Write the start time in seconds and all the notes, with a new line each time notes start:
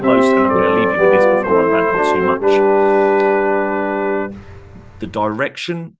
0.00 C4 G4 E5
0.47 F#3 A4 D5
0.97 G3 B3 G4
1.20 F4
1.43 A3 C4 E4 C5
1.70 E4
1.93 D4 F#4
2.18 C4
2.39 G3 D4 G4 B4